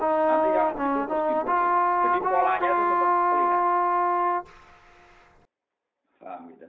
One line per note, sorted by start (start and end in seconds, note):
0.00 0.74 D#4
0.77 1.08 C#4
1.08 1.45 D#4
1.46 2.21 F4
2.23 2.60 F#4
2.60 4.45 F4